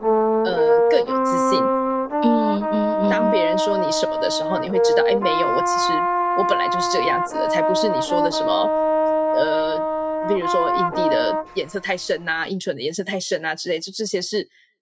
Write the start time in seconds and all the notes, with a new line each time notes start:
0.00 A3
0.53 A#3
1.05 C4
2.09 D4
2.60 D#4
4.69 A#3
5.21 F4
7.30 D#4
8.08 D4
8.31 D#4
10.40 F4
10.93 D#4